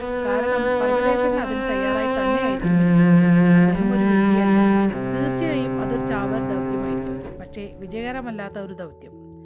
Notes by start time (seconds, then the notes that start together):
0.00 B3
1.42 C4
2.63 F3
3.74 G3
4.92 C3